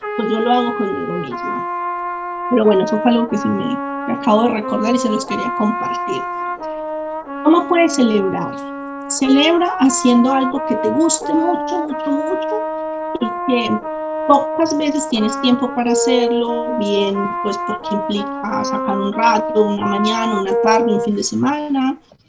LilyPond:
\new Staff \with { instrumentName = "trombone" } { \time 4/4 \tempo 4 = 91 gis'2 f'2 | dis'4 cis'2 c'4 | f'2 dis'4 cis'4~ | cis'2 gis'8 fis'8 f'4 |
dis'4 d'4 dis'2 | f'4 dis'2 cis'4 | ais4 dis'4 f'4 dis'8 cis'8 | c'4 dis'4 f'4 ais4 | }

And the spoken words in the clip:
Pues yo lo hago conmigo misma. Pero bueno, eso fue algo que se me acabo de recordar y se los quería compartir. ¿Cómo puedes celebrar? Celebra haciendo algo que te guste mucho, mucho, mucho y que pocas veces tienes tiempo para hacerlo, bien, pues porque implica sacar un rato, una mañana, una tarde, un fin de semana,